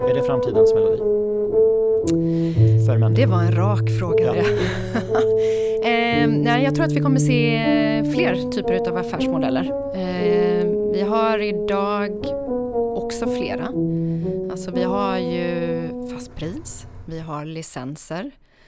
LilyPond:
\new Staff \with { instrumentName = "tuba" } { \time 4/4 \tempo 4 = 118 b4 a4 gis4 a4 | e4 a,2. | a8 gis8 fis4 a2 | d2. d'4 |
b4 ais4 c'4 cis'4 | gis1 | cis'8 b8 ais4 b4 e4 | fis4 b2. | }